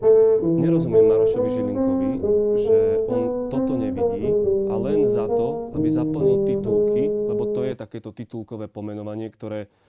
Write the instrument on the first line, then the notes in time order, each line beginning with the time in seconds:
tuba
0.01 A3
0.41 E3
0.91 A3
1.33 B3
1.74 C4
2.22 G#3
2.65 A3
3.09 B3
3.52 C4
3.97 A#3
4.21 G#3
4.43 G3
4.86 G#3
5.28 A#3
5.74 D#3
6.19 G3
6.64 G#3